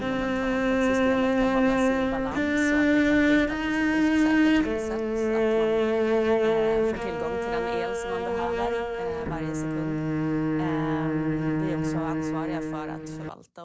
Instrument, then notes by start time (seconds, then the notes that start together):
cello
0.00 C4
2.35 D4
3.48 D#4
4.64 A3
6.95 A#3
9.26 D#3